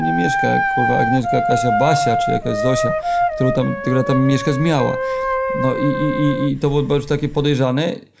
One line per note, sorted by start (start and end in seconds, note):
0.00 1.19 G5
1.22 2.41 F5
2.41 3.01 D#5
3.01 3.29 F5
3.29 3.58 D#5
3.59 4.76 C#5
4.76 6.54 C5